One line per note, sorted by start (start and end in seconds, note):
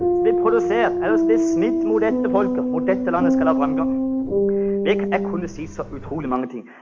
0.00 1.05 F4
1.05 2.09 E4
2.09 3.16 B3
3.18 4.25 C4
4.30 5.37 G3